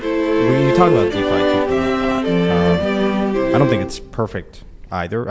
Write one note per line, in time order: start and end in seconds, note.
0.00 1.11 A3
0.00 0.56 E4
0.00 1.13 A4
0.00 1.10 C5
0.56 1.11 F4
1.10 1.68 B3
1.10 1.66 D4
1.10 2.21 G4
1.10 1.65 D5
1.66 2.49 C4
1.66 2.24 C4
1.66 2.23 E5
2.21 2.79 F3
2.21 2.77 A4
2.21 3.33 D5
2.49 2.63 B3
2.65 2.79 A3
2.79 3.34 G3
2.79 3.34 B3
2.79 3.91 G4
3.33 3.89 C3
3.33 3.89 E4
3.33 3.89 C5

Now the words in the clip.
We you talk about DeFi 2.0 a lot. Um, I don't think it's perfect either.